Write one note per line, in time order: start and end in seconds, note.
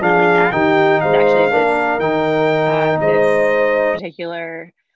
0.00 0.50 F3
0.00 0.50 D4
0.00 0.51 G#4
0.00 0.51 F5
0.51 1.01 D#3
0.51 1.50 D#4
0.51 1.02 G4
0.51 1.00 G5
1.00 1.52 G#3
1.00 1.51 C5
1.00 2.00 F5
1.50 1.99 A#3
1.50 2.00 D4
1.50 2.99 A#4
1.99 2.98 D#3
1.99 3.98 D#4
1.99 2.99 G5
3.00 3.99 G#3
3.00 3.99 C5
3.00 3.99 D#5